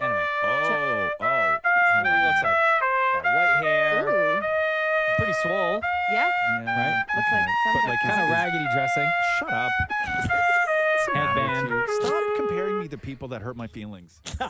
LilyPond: \new Staff \with { instrumentName = "trumpet" } { \time 4/4 \tempo 4 = 149 d''2. e''4 | f''4 g''4 e''4 c''4 | f''4 dis''4 d''4 dis''4~ | dis''2~ dis''8 f''4.~ |
f''8 g''4 gis''4 ais''4 gis''8~ | gis''4 fis''8 f''2 fis''8~ | fis''8 gis''8 fis''8 f''4 dis''4 cis''8~ | cis''8 b'8 ais'8 gis'2~ gis'8 | }